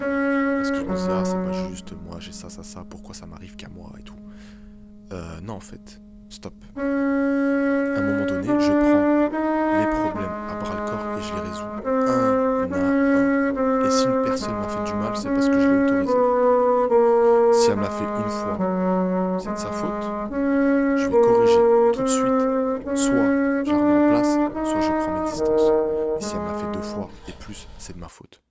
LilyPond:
\new Staff \with { instrumentName = "bassoon" } { \time 4/4 \tempo 4 = 71 cis'4 fis4 gis2~ | gis1 | cis'2 d'4 dis'4 | gis2 c'4 cis'4 |
c'4 gis4 cis'4 b4 | ais4 gis4 fis4 gis4 | cis'4 ais4 c'4 cis'4 | d'4 dis'4 dis4 gis4 | }